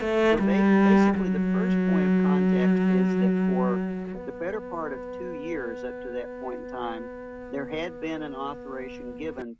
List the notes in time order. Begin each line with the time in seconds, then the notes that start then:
0.00 A3
0.39 G3
1.15 F#3
4.14 B3